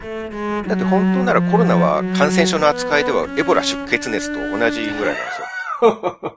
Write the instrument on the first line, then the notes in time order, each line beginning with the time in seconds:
cello
0.01 A3
0.31 G#3
0.66 F#3
1.29 F3
1.92 F#3
2.59 B3
3.25 C#4
3.88 D4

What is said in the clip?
だって本当ならコロナは感染症の扱いではエボラ出血熱と同じぐらいなんですよ。